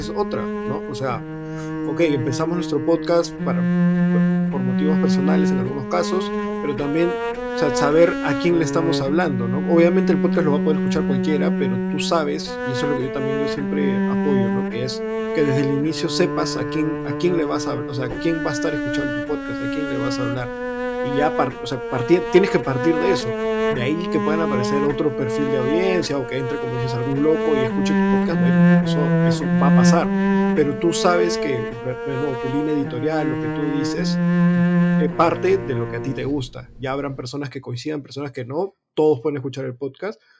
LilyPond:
\new Staff \with { instrumentName = "cello" } { \time 4/4 \tempo 4 = 53 gis4 dis2 f4 | fis4 gis4 ais8 b8 cis'8 cis8 | fis2. b8 a8 | g4 a4 d2 |
d'4 cis'4 b4 ais4 | b8 a8 gis4 a4 ais4 | a8 g8 f8 e8 f8 g8 a4 | ais4 dis4 f4 ais,4 | }